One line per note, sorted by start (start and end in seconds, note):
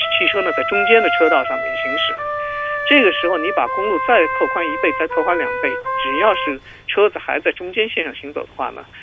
0.00 0.72 E5
0.72 1.44 F5
1.44 2.17 E5
2.18 3.64 D5
3.65 5.09 C5
5.09 5.82 B4
5.84 6.57 C5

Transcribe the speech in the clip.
汽车呢在中间的车道上面行驶。这个时候，你把公路再拓宽一倍，再拓宽两倍，只要是车子还在中间线上行走的话呢，